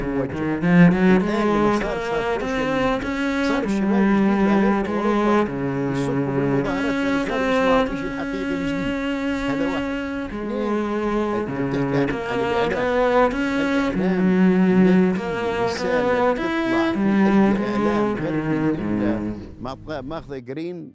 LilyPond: \new Staff \with { instrumentName = "cello" } { \time 4/4 \tempo 4 = 99 cis8 dis8 f8 fis8 gis4 ais4 | c'4 cis'4 g2 | gis4 cis2 cis'4 | c'4 cis'2.~ |
cis'4 gis2 cis4 | ais4 b4 cis'4 fis4~ | fis4 ais4 b4 e'4 | g4 gis4 dis4 gis,4 | }